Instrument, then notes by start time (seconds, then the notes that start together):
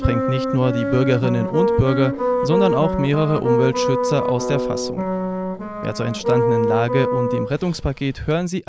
bassoon
0.00 C4
0.59 C#4
1.21 F#3
1.51 A#3
1.82 C#4
2.17 B3
2.48 A#3
2.78 F#3
3.11 G#3
3.43 A#3
3.71 B3
4.35 B2
4.95 F#3
5.58 G#3
6.23 A#3
6.85 B3